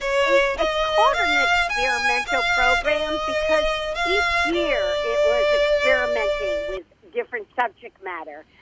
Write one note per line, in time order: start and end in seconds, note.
0.00 0.57 C#5
0.58 1.13 D#5
1.13 1.69 F5
1.69 2.25 G#5
2.26 2.83 F5
2.84 3.94 D#5
3.94 4.51 F5
4.54 6.77 D5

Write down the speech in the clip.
it's called an experimental program because each year it was experimenting with different subject matter